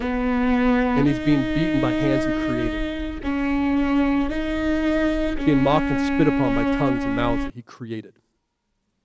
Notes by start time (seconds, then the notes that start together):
0.00 B3
1.05 D#4
3.23 C#4
4.29 D#4
5.37 C#4